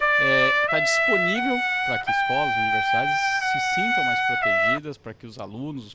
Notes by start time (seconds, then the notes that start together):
0.00 D5
0.68 E5
1.35 F#5
2.06 G5
3.41 F#5
4.42 E5